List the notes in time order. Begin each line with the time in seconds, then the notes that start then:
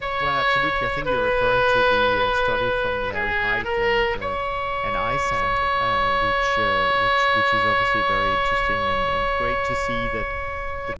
0.00 C#5
1.05 B4
3.13 G#4
3.64 A#4
4.20 C#5